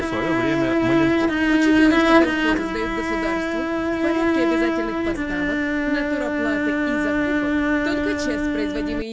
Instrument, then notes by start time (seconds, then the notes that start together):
cello
0.00 E4
1.28 D#4
1.91 E4
2.24 D#4
2.57 E4
5.16 D4